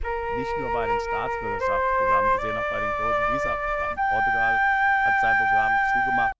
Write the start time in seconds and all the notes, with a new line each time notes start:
0.03 A#4
1.60 C5
2.37 D5
3.95 G5